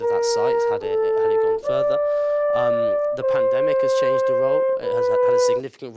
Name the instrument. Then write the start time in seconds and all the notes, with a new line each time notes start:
horn
0.00 A#4
0.81 A4
1.63 D5
3.21 C5
4.81 B4